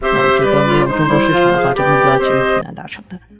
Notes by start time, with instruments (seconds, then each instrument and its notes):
0.01 bassoon C4, clarinet G4, oboe C5, flute E5
0.41 bassoon G3, oboe B4, flute D5
0.65 clarinet F4
0.85 bassoon G#3, clarinet D#4, flute C5, oboe C5
1.07 bassoon G3, clarinet E4
1.30 bassoon F3, clarinet F4, flute F5
1.54 clarinet G#4
1.74 bassoon B3, clarinet G4, oboe D5, flute G5
2.18 bassoon C4, oboe C5, flute D#5